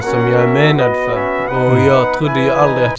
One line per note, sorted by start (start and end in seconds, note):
0.00 0.75 A#3
0.00 0.74 C#4
0.00 1.49 F#4
0.00 0.37 F#5
0.39 0.76 E5
0.74 1.11 B3
0.74 2.21 B3
0.74 1.14 D#5
1.14 1.51 C#4
1.14 1.47 E5
1.47 2.22 D#4
1.47 2.96 B4
1.47 2.21 F#5
2.21 2.95 E3
2.21 2.59 E4
2.21 2.96 G#5
2.61 2.96 D#4